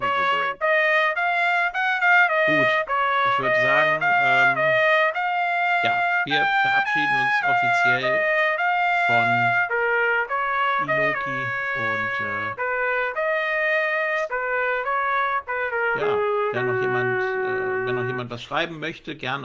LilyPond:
\new Staff \with { instrumentName = "trumpet" } { \time 4/4 \tempo 4 = 105 cis''4 dis''4 f''4 fis''8 f''8 | dis''4 cis''4 dis''4 f''4 | dis''4 f''2 g''4 | gis''4 f''4 dis''4 f''4~ |
f''4 ais'4 cis''4 dis''8 cis''8~ | cis''2 b'4 dis''4~ | dis''4 b'4 cis''4 b'8 ais'8 | gis'4 fis'2. | }